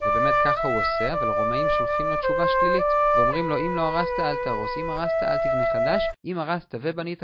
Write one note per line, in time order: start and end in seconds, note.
0.00 0.55 D5
0.55 1.11 E5
1.12 2.22 D5
2.22 2.78 C5
2.78 3.32 D5
3.32 4.99 B4
5.01 6.12 E5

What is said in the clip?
ובאמת ככה הוא עושה, אבל הרומאים שולחים לו תשובה שלילית. ואומרים לו, אם לא הרסת אל תהרוס, אם הרסת אל תבנה חדש, אם הרסת ובנית